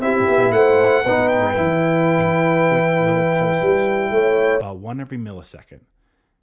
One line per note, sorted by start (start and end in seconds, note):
0.00 0.26 C4
0.00 1.04 E4
0.00 0.54 G4
0.00 0.51 E5
0.27 0.52 B3
0.51 1.03 A3
0.51 1.03 C5
0.51 1.28 F#5
1.03 1.55 B3
1.03 1.54 D#4
1.03 4.11 B4
1.28 4.61 G5
1.54 3.60 E3
1.54 4.61 E4
3.61 4.10 G3
4.10 4.61 A3
4.10 4.61 C#5